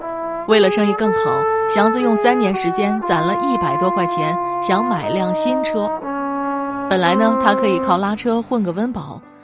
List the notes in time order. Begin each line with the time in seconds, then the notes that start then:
0.00 E4
0.49 G#4
1.01 A4
2.00 G#4
2.52 F#4
3.01 F4
5.01 D#4
6.02 C#4
7.01 C4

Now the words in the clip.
为了生意更好，祥子用三年时间攒了一百多块钱，想买辆新车。本来呢，他可以靠拉车混个温饱，